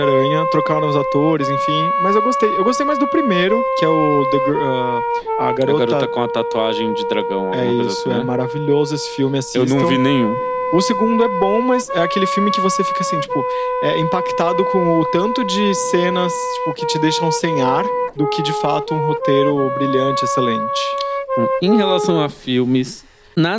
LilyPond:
\new Staff \with { instrumentName = "saxophone" } { \time 4/4 \tempo 4 = 86 c''2 cis''2~ | cis''4 c''4. ais'4 a'8 | ais'1~ | ais'2 b'2~ |
b'4 cis''2 b'4~ | b'1 | ais'4 b'4 gis'4 ais'8 c''8 | cis''2~ cis''8 c''8 gis'4 | }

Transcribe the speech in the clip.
aranha, trocaram os atores, enfim. Mas eu gostei. Eu gostei mais do primeiro, que é o The, uh, a A garota. garota com a tatuagem de dragão. é isso, assim, é né? maravilhoso esse filme. Eu Assistam. não vi nenhum. O segundo é bom, mas é aquele filme que você fica assim, tipo, é, impactado com o tanto de cenas tipo, que te deixam sem ar do que de fato um roteiro brilhante, excelente. Hum, Em relação a filmes, na